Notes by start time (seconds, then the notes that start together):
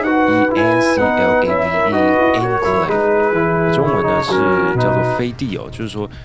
0.00 D#4 F#4 B4 F#5
0.50 E4 G#5
0.96 B3 D#4 F#5
1.46 C#4 E4 E5
1.73 A#4
1.90 D#4 F#4 B4 D#5
2.19 E4
2.40 F#4 A#4 C#5
2.64 F#3 E4
2.87 G#3 D#4 G#4 B4
3.32 E3 E4
3.83 C#3 C#5
4.02 D#4
4.27 F#3 C#4 F#4 A#4
4.73 B2 D#4 B4